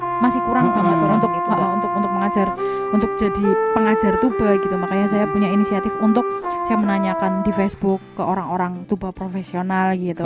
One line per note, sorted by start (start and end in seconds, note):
0.00 2.57 F4
2.57 3.42 G4
3.42 4.28 A4
4.29 6.42 G4
6.42 6.83 F4
6.83 7.69 E4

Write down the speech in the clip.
masih kurang banget kurang. untuk tuba. heeh, untuk untuk mengajar untuk jadi pengajar tuba gitu. Makanya saya punya inisiatif untuk saya menanyakan di Facebook ke orang-orang tuba profesional gitu.